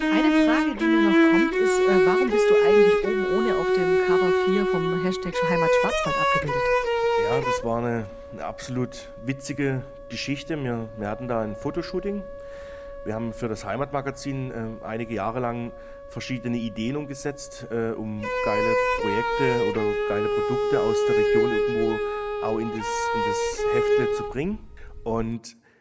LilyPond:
\new Staff \with { instrumentName = "violin" } { \time 4/4 \tempo 4 = 79 dis'4 e'4 fis'4 gis'4 | fis'2. b'8. dis''16 | cis''8 b'8 ais'8. b'16 cis''2~ | cis''1~ |
cis''1~ | cis''1 | b'4 ais'4 gis'2~ | gis'2 ais'4 gis'4 | }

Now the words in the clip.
Eine Frage, die mir noch kommt, ist, äh, warum bist du eigentlich oben ohne auf dem Cover 4 vom Hashtag Heimat Schwarzwald abgebildet? Ja, das war eine, eine absolut witzige Geschichte. Wir, wir hatten da ein Fotoshooting. Wir haben für das Heimatmagazin äh, einige Jahre lang verschiedene Ideen umgesetzt, äh, um geile Projekte oder geile Produkte aus der Region irgendwo auch in das, in das Heftle zu bringen. Und